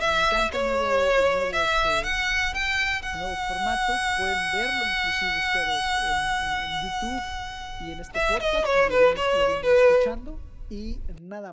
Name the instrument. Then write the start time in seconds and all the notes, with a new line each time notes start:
violin
0.00 E5
0.52 C#5
1.53 E5
2.03 F#5
2.54 G5
3.02 F#5
8.14 E5
8.40 D#5
8.65 C#5
8.90 B4
9.16 C#5
9.63 B4